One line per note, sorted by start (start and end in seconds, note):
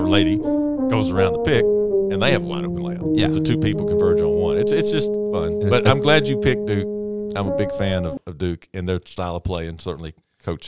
0.00 0.37 D#4
0.43 0.77 D4
0.77 1.14 C4
1.15 1.52 A#3
1.53 1.89 G#3
1.89 2.26 G3
2.26 3.00 F3
3.01 3.73 D#3
3.73 7.43 G#3
7.45 8.17 C#4